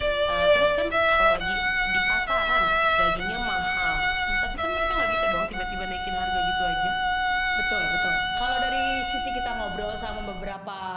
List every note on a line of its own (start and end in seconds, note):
0.00 0.90 D5
0.91 1.36 E5
1.40 2.26 F#5
2.26 3.18 E5
3.19 4.56 F#5
4.57 5.49 E5
5.52 10.53 F#5